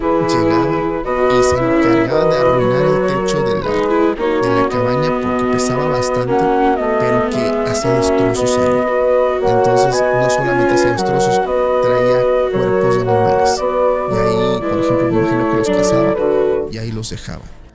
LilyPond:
<<
  \new Staff \with { instrumentName = "flute" } { \time 4/4 \tempo 4 = 115 b'2 dis''4 e''4 | dis''4 cis''2 b'4 | cis''4 dis''2. | fis''4 dis''4 e''2 |
dis''2 fis''4 gis''4~ | gis''4 fis''4 dis''2 | cis''4 fis''4 d''2~ | d''4 cis''4 d''4 b'4 | }
  \new Staff \with { instrumentName = "horn" } { \time 4/4 gis'2 b'4. ais'8 | b'2 ais'4 gis'4 | fis'1~ | fis'2 gis'4 fis'4~ |
fis'4 b'4 cis''4 dis''4 | cis''8 b'8 ais'4 b'2 | ais'4 cis''4 b'4 a'4 | b'4 a'2. | }
  \new Staff \with { instrumentName = "viola" } { \time 4/4 e'2 fis'4 e'4 | fis'2. dis'8 e'8 | dis'8 cis'8 b2. | cis'4 b2 cis'4 |
b4 fis'2. | f'4 fis'2.~ | fis'1 | e'2 d'8 e'8 fis'4 | }
  \new Staff \with { instrumentName = "bassoon" } { \time 4/4 e2 b,4 cis4 | dis8 e8 fis2 gis4 | ais4 b4 b,4 b4 | ais4 a4 gis4 ais4 |
b2 ais4 b4 | cis'4 fis4 b2 | fis4 ais4 b4 fis4 | gis4 a4 fis4 d4 | }
>>